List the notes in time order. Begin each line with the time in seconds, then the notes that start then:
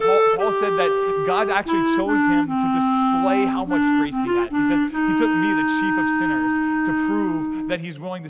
0.00 A4
0.38 G4
1.65 E4
2.05 D4
2.46 C4
3.66 D4
4.08 C4
4.25 F4
4.50 D4
4.90 D#4